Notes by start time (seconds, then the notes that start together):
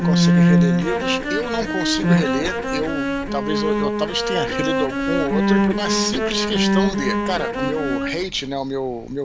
0.00 F3
0.81 A#3
1.00 C4
1.23 D4
1.43 A#3
1.65 D#4
2.03 F3
2.21 C4
2.47 A#3
2.63 C4
2.85 C#4
3.27 G#3
4.08 A#3
4.50 C4
4.90 C#4
5.30 G3
5.72 G#3
6.16 A3
6.32 G#3
6.54 G3
6.94 G#3
7.36 A#3
7.54 C4
7.74 C#4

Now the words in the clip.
consegue reler livros. Eu não consigo reler, eu talvez eu, eu, talvez tenha relido algum ou outro, foi uma simples questão de, cara, o meu hate, né, o meu, o meu